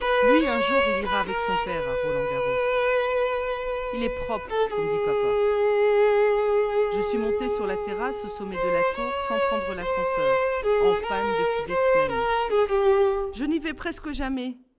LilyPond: \new Staff \with { instrumentName = "violin" } { \time 4/4 \tempo 4 = 144 b'4 cis''4. b'8 ais'4 | b'1~ | b'2~ b'8. a'8 gis'8.~ | gis'1~ |
gis'1~ | gis'8 c''4 cis''2 c''8~ | c''4. gis'4 ais'4. | c''4 ais'4 gis'8 g'4. | }